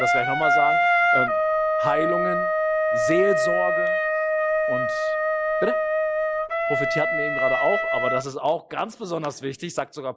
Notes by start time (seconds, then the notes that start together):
0.00 F5
0.21 F#5
0.42 F5
1.27 D#5
6.49 E5